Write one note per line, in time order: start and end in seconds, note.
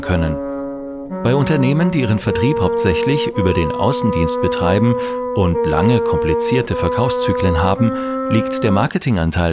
0.00 1.09 C#3
1.09 2.20 F#3
2.24 3.32 A#3
3.32 5.52 B3
5.52 6.63 A#3
6.68 7.75 B3
7.75 8.86 C4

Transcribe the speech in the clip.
können. Bei Unternehmen, die ihren Vertrieb hauptsächlich über den Außendienst betreiben und lange komplizierte Verkaufszyklen haben, liegt der Marketinganteil